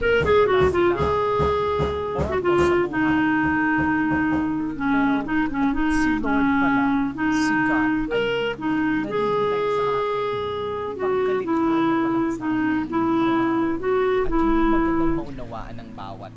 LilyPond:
\new Staff \with { instrumentName = "clarinet" } { \time 4/4 \tempo 4 = 126 ais'8 gis'8 fis'8 f'8 gis'2~ | gis'8. fis'16 f'4 dis'2~ | dis'2 cis'4 dis'8 cis'8 | dis'4 cis'2 dis'4~ |
dis'4 ais'4 dis'4 gis'4~ | gis'2. fis'4 | e'2 dis'4 e'4~ | e'4 fis'4 e'2 | }